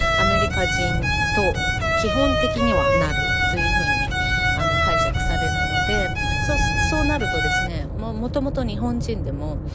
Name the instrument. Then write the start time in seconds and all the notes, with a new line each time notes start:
violin
0.00 E5
0.50 F#5
1.02 G#5
1.54 F#5
1.80 E5
2.04 D#5
2.57 C#5
3.09 F#5
3.56 G#5
4.10 F#5
4.59 E5
5.14 F#5
6.15 G#5
7.20 F#5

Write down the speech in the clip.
アメリカ人と基本的にはなる。というふうにあの解釈されるのでそうそうなるとですねもともと日本人でも